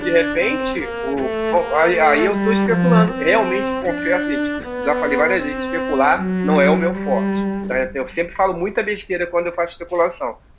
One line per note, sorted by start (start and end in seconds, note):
0.00 0.38 D4
0.39 0.78 C4
0.78 1.16 A#3
1.20 1.57 A3
1.57 1.93 A#3
1.93 2.31 A3
2.31 2.69 G3
2.69 3.08 F3
3.08 3.85 C4
3.85 4.62 D4
4.63 5.38 B3
5.38 6.15 C4
6.18 6.93 F#3
6.93 7.70 G3